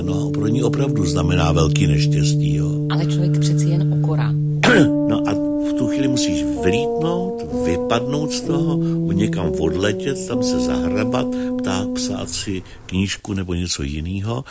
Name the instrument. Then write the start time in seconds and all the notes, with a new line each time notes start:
tuba
0.00 D3
4.70 D4
6.56 A#3
7.50 B3
8.45 E3
9.39 F#3
10.31 B3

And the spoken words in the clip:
No a pro ní opravdu znamená velký neštěstí. Jo. Ale člověk přeci jen okorá. No a v tu chvíli musíš vlítnout, vypadnout z toho, někam odletět, tam se zahrabat, ptát, psát si knížku nebo něco jiného.